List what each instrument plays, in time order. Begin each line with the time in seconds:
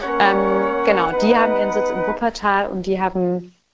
0.00 bassoon A#3, trombone C#4, flute C#5, trumpet F#5
1.09 bassoon B3, trombone D#4, flute B4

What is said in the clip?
Ähm, genau, die haben ihren Sitz in Wuppertal und die haben,